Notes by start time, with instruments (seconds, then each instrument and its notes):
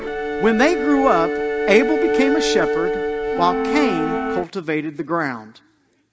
0.00 clarinet D4, cello D4, viola A4, trumpet F#5
3.32 cello A3, clarinet C4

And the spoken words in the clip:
When they grew up, Abel became a shepherd, while Cain cultivated the ground.